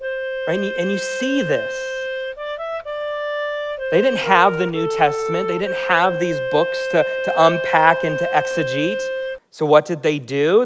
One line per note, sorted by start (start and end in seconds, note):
0.00 2.34 C5
2.36 2.58 D5
2.58 2.81 E5
2.85 3.78 D5
3.78 4.24 C5
4.24 4.70 A#4
4.73 5.62 A4
5.62 9.37 C5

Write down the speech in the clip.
Right? And you, and you see this. They didn't have the New Testament, they didn't have these books to, to unpack and to exegete. So, what did they do?